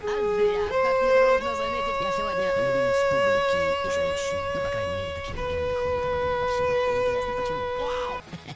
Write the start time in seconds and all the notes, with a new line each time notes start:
0.00 G#4
0.70 C5
1.40 C#5
5.36 B4